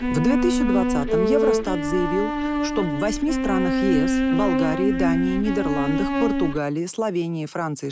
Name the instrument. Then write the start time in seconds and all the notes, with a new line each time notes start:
viola
0.00 B3
1.08 A3
1.66 D4
3.26 C4
5.44 C#4